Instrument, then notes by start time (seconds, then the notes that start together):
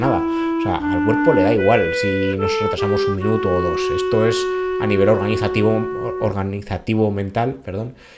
clarinet
0.00 E4
0.78 D4
1.55 B4
2.37 A4
2.77 G4
3.18 F#4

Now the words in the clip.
nada. O sea, al cuerpo le da igual si nos retrasamos un minuto o dos. Esto es a nivel organizativo, organizativo mental, perdón,